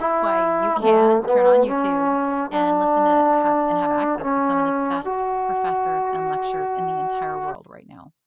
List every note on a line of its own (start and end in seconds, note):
0.00 0.80 E4
0.80 1.22 A3
1.26 1.67 B3
1.67 2.50 C#4
2.50 4.19 D4
4.20 5.04 C#4
5.04 7.55 F#4